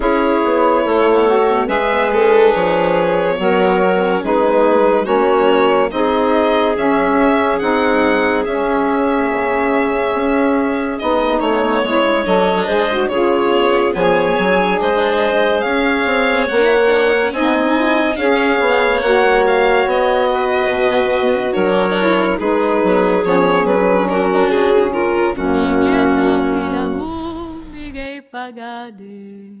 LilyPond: <<
  \new Staff \with { instrumentName = "violin" } { \time 4/4 \tempo 4 = 71 cis''2 e''8 a'8 cis''4~ | cis''4 b'4 cis''4 dis''4 | e''4 fis''4 e''2~ | e''4 dis''8 cis''4 dis''4 cis''8~ |
cis''8 gis''4 dis''4 f''4 fis''8~ | fis''8 gis''4 f''4 fis''8 f''8 dis''8~ | dis''4. cis''4 b'4 cis''8 | b'8 ais'8 gis'8 ais'8 fis'2 | }
  \new Staff \with { instrumentName = "clarinet" } { \time 4/4 gis'4 a'4 b'2 | ais'4 gis'4 fis'4 gis'4~ | gis'1~ | gis'4. cis''4. c''8 gis'8~ |
gis'8 cis''4 c''4 cis''4.~ | cis''8 dis''4 cis''2~ cis''8 | b'4. ais'4 gis'4.~ | gis'8 fis'4 f'8 cis'2 | }
  \new Staff \with { instrumentName = "saxophone" } { \time 4/4 e'4. fis'8 gis'2 | fis'4 dis'4 cis'4 dis'4 | cis'4 dis'4 cis'2~ | cis'4 dis'4 e'8 a'8 gis'16 fis'16 f'8~ |
f'8 gis'2. ais'8~ | ais'8 dis'4 gis'4 fis'4.~ | fis'2 e'8 dis'4 cis'8~ | cis'2 ais2 | }
  \new Staff \with { instrumentName = "bassoon" } { \time 4/4 cis'8 b8 a4 gis4 f4 | fis4 gis4 ais4 c'4 | cis'4 c'4 cis'4 cis4 | cis'4 b8 a8 gis8 fis8 gis8 cis8~ |
cis8 f8 fis8 gis4 cis'8 c'8 ais8~ | ais8 c'4 cis'8 b8 ais4 b8~ | b8 b,4 fis4 gis8 fis8 f8 | fis4 cis4 fis,2 | }
>>